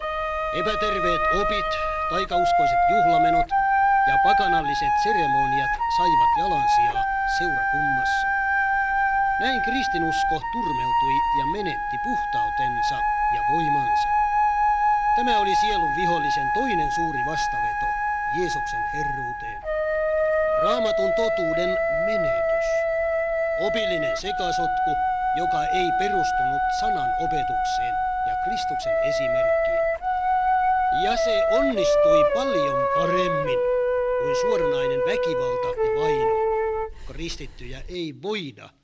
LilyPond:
\new Staff \with { instrumentName = "flute" } { \time 4/4 \tempo 4 = 52 dis''2 f''4 g''4 | gis''4 ais''8 gis''8 g''2~ | g''4 ais''4 gis''2~ | gis''1~ |
gis''4 dis''4 e''2~ | e''4 fis''2.~ | fis''4 e''4 fis''4 e''8 d''8 | cis''4 b'2 a'4 | }